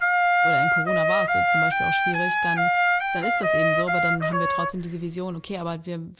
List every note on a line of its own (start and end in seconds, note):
0.00 0.86 F5
0.86 1.27 D#5
1.27 1.71 F5
1.71 2.13 G5
2.13 2.56 G#5
2.56 3.00 F5
3.00 3.21 G5
3.22 3.42 F5
3.42 3.85 D#5
3.87 4.19 F5
4.20 4.31 D#5
4.31 4.74 C#5